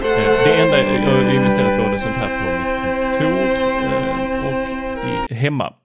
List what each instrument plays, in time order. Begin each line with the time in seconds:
0.00 cello A3, viola A4, violin C5 F#5
0.67 cello G3, viola D4, violin G5
1.00 violin B4
1.99 cello C4, viola E4, violin C5
4.95 violin A#4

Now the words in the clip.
Det enda, jag har investerat både sånt här på mitt kontor och i, hemma.